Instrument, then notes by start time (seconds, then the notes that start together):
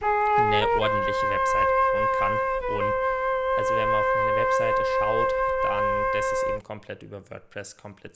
flute
0.01 G#4
0.60 A#4
0.81 C5
2.60 B4
2.79 C5